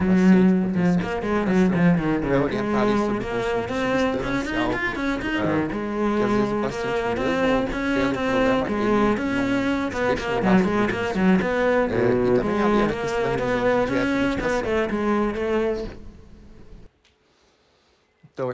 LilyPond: \new Staff \with { instrumentName = "cello" } { \time 4/4 \tempo 4 = 121 fis4. f8 ais8 gis8 fis8 f8 | dis8 cis8 gis4. ais4 c'8~ | c'8 cis'8 dis'8 f'8 cis'8 dis'8 dis8 gis8~ | gis4. ais4 c'4 cis'8~ |
cis'8 c'4 gis4 cis'4. | b8 ais8 fis8 gis8 ais8 fis8 b4 | b,4 gis4 ais4 b4 | cis'4 b8 a8 gis4 a4 | }